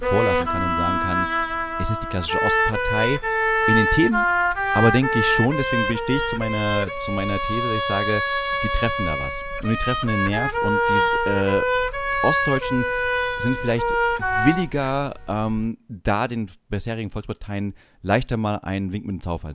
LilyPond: \new Staff \with { instrumentName = "oboe" } { \time 4/4 \tempo 4 = 131 b4 e'2.~ | e'4 a'4 b'4 a'4~ | a'4 f'4 g'4 a'4 | c''4 ais'4 c''4 cis''4~ |
cis''1~ | cis''4 dis''4 cis''8 gis'8 ais'4~ | ais'4 b'4 cis''4. b'8~ | b'2 ais'4 fis'4 | }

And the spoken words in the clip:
vor lassen kann und sagen kann, es ist die klassische Ostpartei. In den Themen aber denke ich schon, deswegen stehe ich zu meiner, zu meiner These, dass ich sage, die treffen da was. Und die treffen den Nerv und die äh, Ostdeutschen sind vielleicht williger, ähm, da den bisherigen Volksparteien leichter mal einen Wink mit dem Zaufall